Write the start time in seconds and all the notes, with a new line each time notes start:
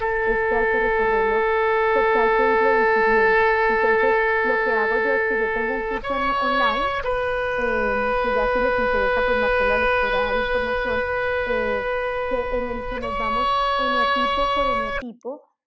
0.00 A4
6.03 C#5
7.04 B4
13.01 C#5